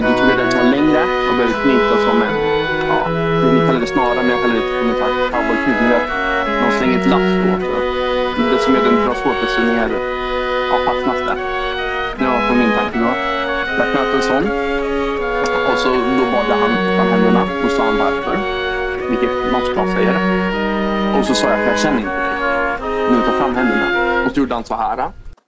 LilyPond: <<
  \new Staff \with { instrumentName = "oboe" } { \time 4/4 \tempo 4 = 79 b'8 cis''8 dis''4 e''4 fis''4 | e''4 cis''4 dis''4 e''4~ | e''2 dis''4 e''4 | fis''4 dis''4. e''8 fis''4 |
gis''4 fis''2 f''8 dis''8 | f''4 fis''2 f''4 | fis''4 dis''4 cis''4 dis''4 | b'4 cis''4 dis''4 f''4 | }
  \new Staff \with { instrumentName = "oboe" } { \time 4/4 fis'4 b'2.~ | b'4 cis''4. b'8 gis'4 | fis'8 gis'8 ais'4 b'2 | cis''4 b'2 cis''8 dis''8 |
e''8 dis''8 e''8. cis''16 dis''4 cis''4~ | cis''1~ | cis''4. b'8 ais'2 | gis'4 fis'8 f'8 dis'4 gis'8 ais'8 | }
  \new Staff \with { instrumentName = "horn" } { \time 4/4 dis'8 e'8 fis'4 gis'4 a'8 fis'8 | gis'4 fis'2 e'8 dis'8 | cis'4 fis'2 gis'4 | fis'1 |
b4 cis'4 gis'2~ | gis'4 fis'8 gis'8 ais'4 gis'4 | fis'2. dis'4~ | dis'4 cis'4 gis'8 fis'8 f'4 | }
  \new Staff \with { instrumentName = "cello" } { \time 4/4 b,4 b4 gis4 dis4 | e4 ais4 b4 cis'8 b8 | ais8 gis8 fis4 b4 ais8 gis8 | ais4 b2 ais4 |
gis4 ais4 c'4 cis'4 | b4 ais8 gis8 fis4 cis'4 | ais4 b4 fis4 g4 | gis4 ais4 c'4 cis'8 c'8 | }
>>